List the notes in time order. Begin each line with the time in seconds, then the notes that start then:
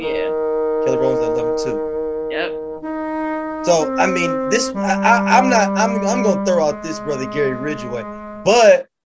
0.00 D#3
2.81 D#4
3.79 C4
4.73 G3
6.65 G#3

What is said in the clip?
Yeah. Kelly Rowland's at 11 too. Yep. So I mean, this I, I I'm not I'm I'm gonna throw out this brother Gary Ridgway, but